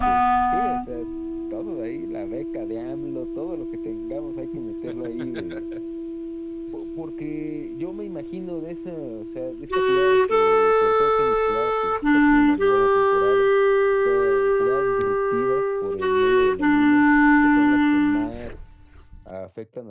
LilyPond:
\new Staff \with { instrumentName = "clarinet" } { \time 4/4 \tempo 4 = 105 b4. e'2~ e'8~ | e'1~ | e'1~ | e'1~ |
e'4 fis'4 a'2~ | a'4 d'4 g'2~ | g'1 | fis'4 d'2. | }